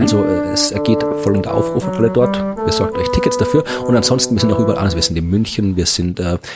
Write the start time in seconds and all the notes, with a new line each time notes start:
0.00 D4
0.72 D3
1.45 E3
1.80 F#3
2.20 G3
2.55 A3
2.91 B3
3.65 B2
4.35 E3